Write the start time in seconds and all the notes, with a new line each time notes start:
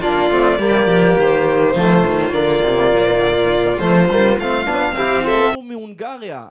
0.00 A#3 D4 F4 D5
0.30 A3 C4
0.58 G3 A#3 G4
0.86 F3
1.18 D#3 C5
1.74 F3 A3 F4
2.06 D#3
2.32 D3 A#3 D5
2.63 C3
2.92 A#2
3.79 F3 A3 C5
4.08 G3 A#3
4.38 A3 C4 F5
4.65 B3 D4
4.92 C4 E4 G4
5.23 F4 A4 E5